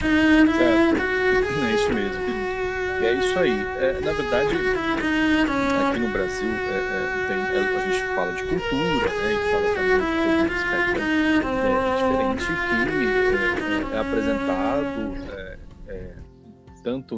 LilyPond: \new Staff \with { instrumentName = "cello" } { \time 4/4 \tempo 4 = 126 dis'4 e'4 fis'4 gis'4 | fis'1~ | fis'8 gis'4 fis'8 e'8 dis'4 cis'8~ | cis'8 fis'2.~ fis'8~ |
fis'2 ais'4 gis'4~ | gis'8 fis'8 e'4 f'4 dis'4 | c'2 f'4 fis'4 | f'8 dis'8 cis'2. | }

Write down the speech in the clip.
Certo, é isso mesmo. É isso aí. É, na verdade, aqui no Brasil é, é, tem, é, a gente fala de cultura, né? E fala também de todo um aspecto é, diferente que é, é apresentado tanto